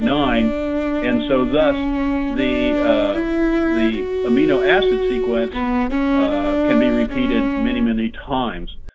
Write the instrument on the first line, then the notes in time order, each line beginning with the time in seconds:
viola
0.00 D4
1.58 C#4
2.36 D4
3.13 E4
3.93 F#4
5.53 B3
5.90 C#4
6.29 D4
7.09 C#4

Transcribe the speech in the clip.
nine, and so thus the uh, the amino acid sequence uh, can be repeated many many times.